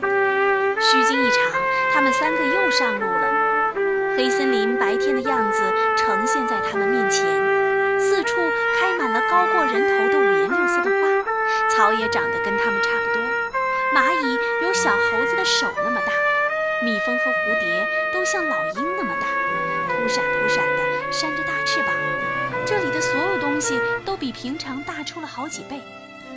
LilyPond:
\new Staff \with { instrumentName = "trumpet" } { \time 4/4 \tempo 4 = 80 g'4 a'8 b'8 c''4 b'4 | a'4 g'2 a'4~ | a'4 g'2 ais'4 | a'4 g'4 f'8 g'8 a'4 |
ais'2 c''4 ais'4~ | ais'4 d''4 dis''2~ | dis''4 cis''4. b'4. | cis''2 b'4. ais'8 | }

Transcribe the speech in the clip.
虚惊一场，他们三个又上路了。黑森林白天的样子呈现在他们面前，四处开满了高过人头的五颜六色的花，草也长得跟他们差不多。蚂蚁有小猴子的手那么大，蜜蜂和蝴蝶都像老鹰那么大，扑闪扑闪的扇着大翅膀。这里的所有东西都比平常大出了好几倍。